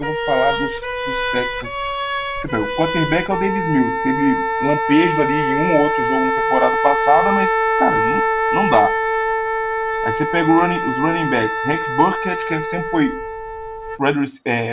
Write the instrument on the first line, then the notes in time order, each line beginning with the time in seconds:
oboe
0.02 A#4
0.81 B4
1.63 C#5
2.48 B4
3.30 A4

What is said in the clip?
eu vou falar dos, dos Texans? O quarterback é o Davis Mills, teve lampejos ali em um ou outro jogo na temporada passada, mas, cara, não, não dá. Aí você pega running, os running backs, Rex Burkett, que sempre foi é,